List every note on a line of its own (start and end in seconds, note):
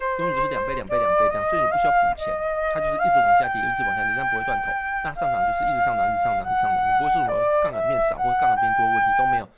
0.00 0.83 C5
0.89 1.30 D5
1.30 1.71 D#5
1.71 2.14 F5
2.17 2.99 D#5
2.99 3.41 F5
3.41 5.13 G5
5.15 6.43 F5
6.43 7.27 F#5
7.27 7.70 D5
7.72 8.14 E5
8.16 8.56 F#5
8.56 9.41 G5